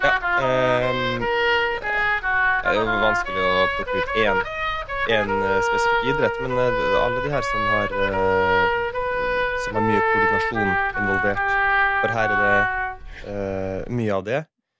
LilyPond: \new Staff \with { instrumentName = "oboe" } { \time 4/4 \tempo 4 = 148 fis'8 f'8 dis'4 c''4 ais'4~ | ais'8 gis'4 fis'4 f'16 dis'16 f'4 | cis''4. b'8 cis''8 ais'8 dis''4 | cis''8 gis'8 ais'2. |
b'2 cis''4. b'8 | ais'2 b'2 | a'2 g'4 fis'4 | g'2 fis'2 | }